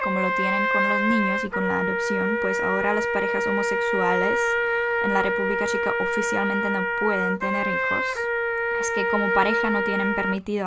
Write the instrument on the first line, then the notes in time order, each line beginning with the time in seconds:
trumpet
0.00 C5
1.52 A#4
7.40 C5
8.15 A#4